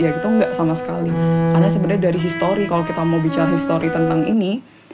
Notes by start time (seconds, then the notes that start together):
0.00 B3
1.10 E3
2.18 E4
2.73 D#4
3.26 C#4
3.82 B3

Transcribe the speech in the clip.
Ya gitu nggak sama sekali. Karena sebenarnya dari histori kalau kita mau bicara histori tentang ini